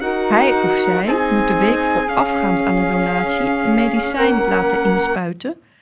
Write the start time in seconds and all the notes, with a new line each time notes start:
0.00 D#4 F#4 A#4 F#5
1.03 C4 D#4 G#4 G#5
2.06 C#4 F5
4.14 A#3 A#4 F#5